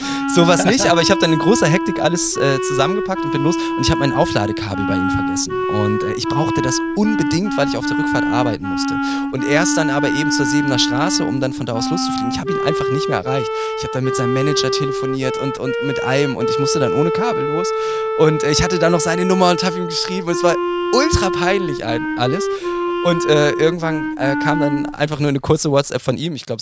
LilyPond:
\new Staff \with { instrumentName = "clarinet" } { \time 4/4 \tempo 4 = 77 cis'4 e'2 fis'4 | e'2 cis'4 fis'4 | e'4 d'8 cis'8 d'4 cis'4 | d'2. c'4 |
g'4 a'4 g'4. a'8 | ais'4 a'2.~ | a'2 f'2 | dis'8 g'8 f'4. dis'8 d'4 | }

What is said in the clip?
Sowas nicht, aber ich habe dann in großer Hektik alles äh, zusammengepackt und bin los und ich habe mein Aufladekabel bei ihm vergessen. Und äh, ich brauchte das unbedingt, weil ich auf der Rückfahrt arbeiten musste. Und er ist dann aber eben zur Sebener Straße, um dann von da aus loszufliegen. Ich habe ihn einfach nicht mehr erreicht. Ich habe dann mit seinem Manager telefoniert und, und mit allem und ich musste dann ohne Kabel los. Und äh, ich hatte dann noch seine Nummer und habe ihm geschrieben. Und es war ultra peinlich alles. Und äh, irgendwann äh, kam dann einfach nur eine kurze WhatsApp von ihm, ich glaube